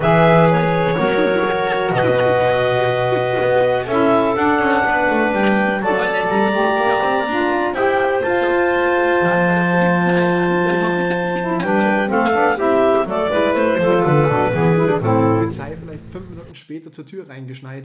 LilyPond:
<<
  \new Staff \with { instrumentName = "clarinet" } { \time 4/4 \tempo 4 = 124 e''4 cis''2. | dis''1 | e''4 fis''2 g''4 | a''4 ais''2. |
g''4 a''2.~ | a''1 | g''4 f''4 e''4 d''4 | c''4 b'2 a'4 | }
  \new Staff \with { instrumentName = "clarinet" } { \time 4/4 b'2 ais'2 | b'1 | a'2 b'2 | d''1 |
c''1~ | c''1 | b'4 a'4 g'4 a'8 b'8~ | b'8 a'4. gis'4 e'4 | }
  \new Staff \with { instrumentName = "saxophone" } { \time 4/4 gis'2 fis'2~ | fis'1 | e'4 d'2. | a'4. g'4. f'4 |
g'4 f'2.~ | f'2.~ f'8 e'8 | d'4 c'8 d'8 e'4 a8 e'8~ | e'8 f'4 d'8 b8 e'16 d'16 c'4 | }
  \new Staff \with { instrumentName = "double bass" } { \time 4/4 e2 fis2 | b,2. b4 | cis'4 d'8 cis'8 b8 a8 g4 | fis4 g8 a8 ais8 c'8 d'4 |
e'4 f'2 f4~ | f1 | g4 a8 b8 c'4 fis8 gis8 | a8 f8 d8 b,8 e4 a,4 | }
>>